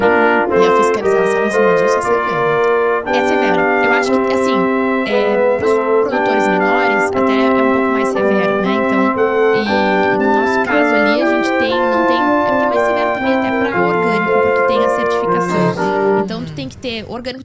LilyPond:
<<
  \new Staff \with { instrumentName = "trumpet" } { \time 4/4 \tempo 4 = 118 ais'4 c''4 dis''2 | d''2 g''4 f''4 | e''1 | g''4 f''4 e''2 |
d''4 e''4 fis''4 g''4 | a''4 f''4 g''4 a''4~ | a''4 g''2 f''4~ | f''4 d''4 c''4 ais'4 | }
  \new Staff \with { instrumentName = "horn" } { \time 4/4 f'2 ais'4 c''4 | ais'2 g'2~ | g'2 b'4 a'4 | g'1~ |
g'2 a'4 g'4~ | g'4 d''4. c''4. | d''2 c''8 ais'8 a'4 | c''4. ais'4 a'8 g'4 | }
  \new Staff \with { instrumentName = "trombone" } { \time 4/4 d'4 c'4 g'4 f'4~ | f'2 d'2 | c'2 b4 c'4 | d'2 c'2 |
g4 c'2 d'4~ | d'8 e'8 a'4 g'4 f'4~ | f'2 e'4 f'4~ | f'2~ f'8 dis'8 d'4 | }
  \new Staff \with { instrumentName = "tuba" } { \time 4/4 ais4 a4 g4 a4 | ais2 b2 | c'2 gis4 a4 | b2 c'2 |
b4 c'4 a4 b4 | c'4 d'4 e'4 f'8 e'8 | d'8 c'8 ais4 c'4 f4 | a4 ais4 f4 g4 | }
>>